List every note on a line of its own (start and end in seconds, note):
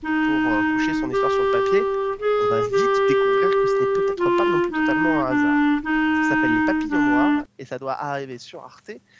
0.02 1.10 D#4
1.10 2.18 G4
2.19 2.70 G#4
2.70 4.17 G4
4.17 4.70 F4
4.70 5.24 D#4
5.27 5.81 D4
5.82 6.88 D#4
6.88 7.42 D4